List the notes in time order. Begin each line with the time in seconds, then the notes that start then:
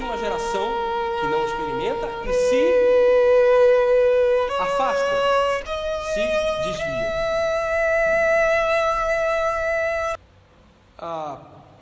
0.00 A#4
2.26 B4
4.48 C#5
5.66 D#5
6.78 E5